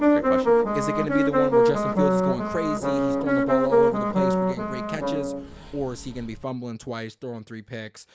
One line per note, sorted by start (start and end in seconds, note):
0.00 0.22 D4
0.22 0.44 C4
0.44 0.64 A#3
0.64 1.07 G#3
1.08 1.30 C#4
1.32 1.50 C4
1.50 1.72 A#3
1.73 1.95 G#3
1.95 2.37 F#3
2.37 2.80 G#3
2.81 3.24 C#3
3.25 3.46 C#4
3.47 3.69 C4
3.70 3.92 A#3
3.92 4.13 G#3
4.13 4.56 F#3
4.56 4.99 G#3
4.99 5.42 C#3